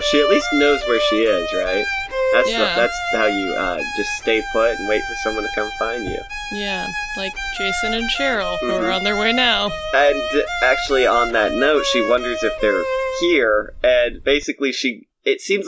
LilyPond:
\new Staff \with { instrumentName = "violin" } { \time 4/4 \tempo 4 = 143 d''4 f''4 d''4 dis''4 | g''4 c''4 f''2~ | f''4 gis''4 g''2~ | g''2. gis''4~ |
gis''4. g''8 f''4 g''8 f''8 | dis''4 f''2 dis''4~ | dis''4 f''4 fis''8 f''8 dis''4 | cis''4 dis''4 c''2 | }